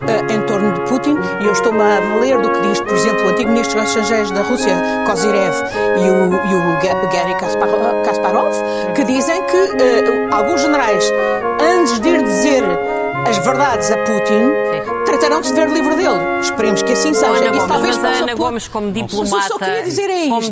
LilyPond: <<
  \new Staff \with { instrumentName = "trumpet" } { \time 4/4 \tempo 4 = 105 gis'2 ais'4 c''4 | cis''4 dis''4 f''4. fis''8 | gis''4 fis''4 gis''8 fis''8 gis''4 | ais''4 gis''2.~ |
gis''4 dis''4 f''4 dis''4 | cis''4 dis''4 f''2 | dis''2 cis''4 dis''4 | f''4 dis''4 f''4 ais'4 | }
  \new Staff \with { instrumentName = "horn" } { \time 4/4 f'2 fis'8 ais'8 gis'8 fis'8 | f'4 gis'2.~ | gis'4 cis''4 c''4 cis''4~ | cis''4 c''2. |
cis''4 gis'4 cis''4 c''4 | ais'4 gis'2 cis''4 | c''2 ais'4 gis'8 fis'8 | f'4 ais'4 c''4 f'4 | }
  \new Staff \with { instrumentName = "trombone" } { \time 4/4 cis'2~ cis'8 f'8 dis'4 | cis'4 c'4 cis'2 | dis'4 cis'4 dis'4 f'4 | fis'4 dis'2. |
f'4 gis'2~ gis'8 fis'8 | f'4 dis'4 cis'8 dis'8 f'8 g'8 | gis'2 f'4 dis'4 | cis'2 c'4 cis'4 | }
  \new Staff \with { instrumentName = "tuba" } { \time 4/4 cis2 fis4 gis4 | ais4 gis4 cis'2 | c'4 ais4 gis4 cis'4 | fis4 gis2. |
cis'4 c'4 cis'4 gis4 | ais4 c'4 cis'4 cis4 | gis2 ais4 c'4 | cis'4 g4 a4 ais4 | }
>>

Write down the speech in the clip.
em torno de Putin. E eu estou-me a valer do que diz, por exemplo, o antigo ministro dos Estrangeiros da Rússia, Kozyrev, e o, e o Ga- Gary Kaspar- Kasparov, que dizem que uh, alguns generais antes de ir dizer as verdades a Putin, Sim. tratarão de se ver livre dele. Esperemos que assim seja. Ana Gomes, talvez mas a Ana Gomes, como diplomata, só queria dizer é como isto.